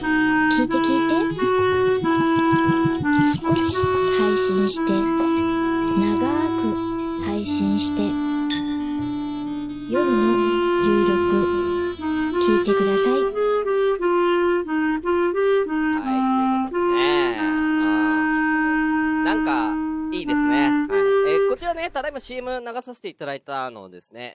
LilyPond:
\new Staff \with { instrumentName = "clarinet" } { \time 4/4 \tempo 4 = 89 dis'4 e'4 fis'4 e'4~ | e'8 d'8 e'8 fis'4. e'4~ | e'2. d'4~ | d'2~ d'8. f'4~ f'16~ |
f'4.~ f'16 dis'8 f'8 g'4 gis'16~ | gis'16 g'8 f'4 dis'8 f'8 g'8 dis'8 c'16~ | c'8. f'4 dis'2~ dis'16~ | dis'2 d'4 g'4 | }